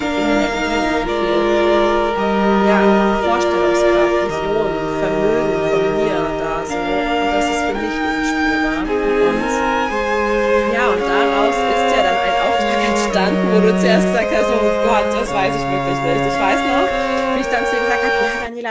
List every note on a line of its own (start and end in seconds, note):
0.00 1.08 A#3
0.00 0.50 D4
0.00 8.83 A#4
0.00 1.04 F5
0.53 1.04 D#4
1.04 2.15 G#3
1.04 2.11 F4
1.04 2.14 D5
2.15 3.19 G3
2.15 3.22 G4
2.15 3.21 D#5
3.19 4.26 A#3
3.19 4.29 F4
3.19 4.28 D5
4.28 6.67 D#3
4.28 6.68 G4
4.28 6.69 D#5
6.67 7.74 A#3
6.67 7.75 D4
6.67 7.74 F5
7.74 9.88 D#4
7.74 8.85 D#4
7.74 8.81 G5
8.85 9.90 C4
8.85 9.40 G#4
8.85 10.98 G#5
9.40 9.90 A#4
9.88 10.97 G#3
9.88 12.03 G#4
9.88 10.97 C5
10.98 11.52 C#4
10.98 14.20 C#5
10.98 13.10 F5
11.52 12.06 C4
12.06 12.58 A#3
12.06 14.18 A#4
12.58 13.11 G#3
13.10 14.17 F#3
13.10 15.24 D#5
14.17 15.24 G#3
14.17 17.39 G#4
14.17 15.25 C5
15.25 16.33 C#3
15.25 18.47 C#5
15.25 17.38 F5
16.33 16.87 C#4
16.89 17.42 C4
17.38 18.47 A#3
17.38 18.46 A#4
17.38 18.45 G5